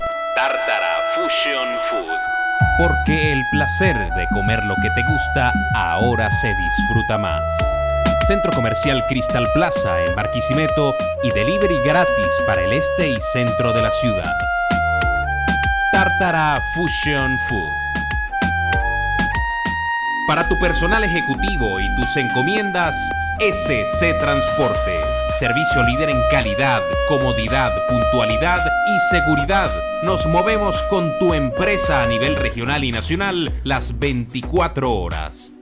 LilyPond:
\new Staff \with { instrumentName = "clarinet" } { \time 4/4 \tempo 4 = 59 e''2 fis''4 gis''4 | fis''2 gis''4 e''4~ | e''4 dis''8 cis''8 dis''4 cis''4~ | cis''4 dis''4 f''4 g''4 |
gis''2 g''8 gis''8 ais''4 | gis''4 g''2 dis''4~ | dis''4 f''8 dis''8 cis''4 dis''4 | f''4 dis''2 cis''4 | }